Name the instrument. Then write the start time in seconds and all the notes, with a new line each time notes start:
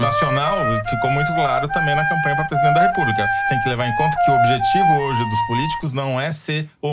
flute
0.00 D5
0.42 D#5
0.84 F5
1.67 G5
2.51 F5
2.91 G5
3.77 G#5
4.16 F5
4.59 G5
4.98 A#5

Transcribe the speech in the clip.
nacional ficou muito claro também na campanha para presidente da República. Tem que levar em conta que o objetivo hoje dos políticos não é ser o